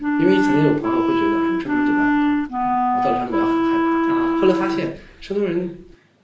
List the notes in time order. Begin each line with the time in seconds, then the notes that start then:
0.00 D4
0.80 E4
1.65 D4
2.49 B3
3.28 E4